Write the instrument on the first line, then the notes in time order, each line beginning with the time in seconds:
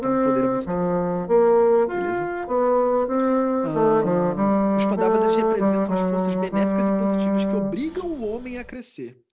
bassoon
0.00 C4
0.66 F3
1.27 A#3
1.87 F4
2.47 B3
3.07 C4
3.74 A3
4.03 F3
4.36 G3
4.95 A3
5.59 G3
5.88 F#3
6.50 G3